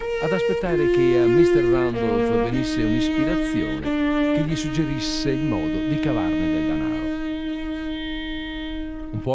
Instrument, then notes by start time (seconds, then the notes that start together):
viola
0.00 A#4
0.66 F4
1.94 A#3
2.52 D#4
3.84 D4
4.49 D#4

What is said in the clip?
ad aspettare che a Mr. Randolph venisse un'ispirazione che gli suggerisse il modo di cavarne del denaro. Un po'